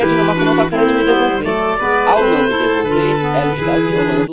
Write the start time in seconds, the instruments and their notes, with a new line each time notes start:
0.00 tuba E3, clarinet E4, violin G4, oboe B4
0.33 clarinet D4, violin F#4
0.70 tuba A3, clarinet C4, violin E4, oboe C5
1.04 tuba G3, clarinet B3
1.43 tuba F#3, clarinet A3, violin A4, oboe D5
1.79 tuba G#3, clarinet B3, violin B4
2.15 tuba A3, clarinet C4, oboe C5
2.48 clarinet E4, violin A4
2.83 tuba D3, clarinet F4, oboe B4
3.19 clarinet B3
3.57 tuba E3, clarinet E4, violin G#4
3.93 clarinet D4